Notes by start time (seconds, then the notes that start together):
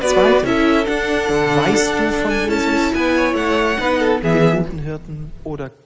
0.00 B3 F#4 B4 D5
0.43 C#4 E4 A4 E5
0.85 D4 F#5
1.29 D3
1.76 D4
2.29 G#5
2.46 C#4 E4 A5
2.92 B3 B4 G#5
3.16 C#5
3.34 A3 F#5
3.78 B3 D#4 B4
3.99 A4
4.21 E3 B3 G#4 E5